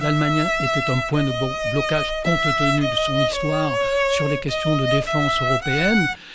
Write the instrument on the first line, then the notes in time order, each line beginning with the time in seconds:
violin
0.00 E5
1.13 D#5
2.24 E5
2.80 D#5
3.32 C#5
4.48 D#5
5.06 E5
5.61 F#5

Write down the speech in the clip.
L'Allemagne était un point de blocage compte tenu de son histoire sur les questions de défense européenne.